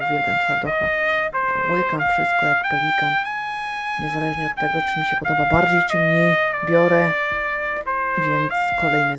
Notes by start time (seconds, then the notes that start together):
0.00 F5
0.66 D#5
1.33 C5
1.99 F5
2.63 G5
3.24 G#5
4.56 G5
5.24 F5
5.89 D#5
6.53 D5
7.86 C5
8.50 F5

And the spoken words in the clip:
uwielbiam twardocha. Łykam wszystko jak pelikan. Niezależnie od tego, czy mi się podoba bardziej, czy mniej, biorę więc kolejny